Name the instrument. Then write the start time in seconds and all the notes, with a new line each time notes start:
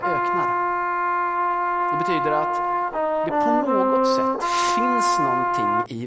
trombone
0.01 F4
2.93 D#4
3.30 D4
3.65 C4
4.41 F4